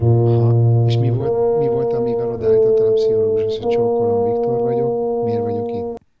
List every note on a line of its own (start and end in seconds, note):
0.00 1.19 A#2
1.19 2.39 A#3
2.40 3.60 A3
3.62 5.97 A#3